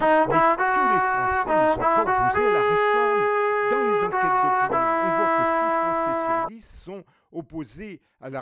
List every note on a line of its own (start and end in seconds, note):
0.00 0.28 D#4
0.31 0.58 E4
0.58 1.46 F#4
1.48 1.77 D#4
1.80 2.06 E4
2.06 2.34 F#4
2.34 4.10 G#4
4.11 4.70 F#4
4.72 6.48 E4